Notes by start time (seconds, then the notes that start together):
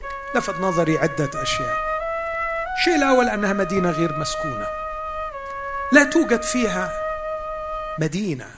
0.02 C#5
1.33 D#5
1.99 E5
2.65 F#5
3.33 D#5
5.32 C#5
6.00 D#5